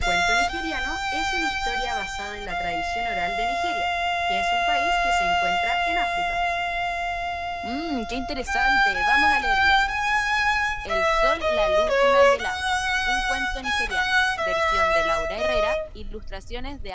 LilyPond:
\new Staff \with { instrumentName = "violin" } { \time 4/4 \tempo 4 = 121 f''4 g''2.~ | g''4 f''2.~ | f''1~ | f''1~ |
f''4 g''4 gis''4 g''4 | gis''2 e''4 dis''4 | cis''4 fis''2~ fis''8 gis''8 | fis''4 e''2 dis''4 | }